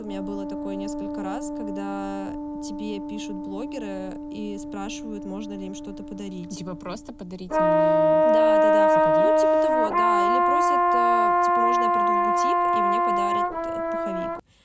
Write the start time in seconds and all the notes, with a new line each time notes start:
0.00 D4
7.50 D#4
9.92 F4
13.51 E4